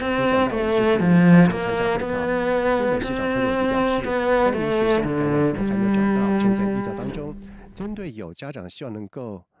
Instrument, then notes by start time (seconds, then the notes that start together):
cello
0.00 C4
0.50 A3
1.00 F3
1.50 A#3
1.99 B3
3.03 C4
4.04 B3
4.53 A3
5.04 D3
5.57 G3